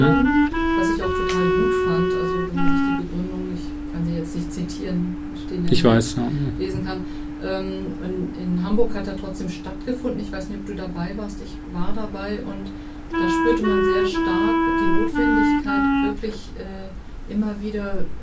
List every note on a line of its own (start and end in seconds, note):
0.00 0.23 C#4
0.23 0.48 D4
0.51 0.99 E4
0.99 2.50 F#4
2.53 3.01 C#4
3.01 13.10 D4
13.10 13.60 E4
13.60 14.11 F#4
14.11 15.11 E4
15.11 15.62 D4
15.63 16.13 C#4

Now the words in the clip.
worden, was ich auch total gut fand. Also wenn man sich die Begründung, ich kann sie jetzt nicht zitieren, stehen ich weiß, ja. lesen kann. Ähm, in, in, Hamburg hat er trotzdem stattgefunden. Ich weiß nicht, ob du dabei warst. Ich war dabei und da spürte man sehr stark die Notwendigkeit, wirklich äh, immer wieder